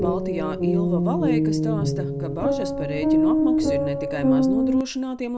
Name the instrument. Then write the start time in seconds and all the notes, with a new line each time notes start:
tuba
0.00 F#3
0.60 F3
1.18 D#3
1.79 C#3
2.41 C#4
3.01 D#4
3.64 C#4
4.22 C4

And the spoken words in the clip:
Baltijā Ilva Valēka stāsta, ka bažas par rēķinu apmaksu ir ne tikai maznodrošinātiem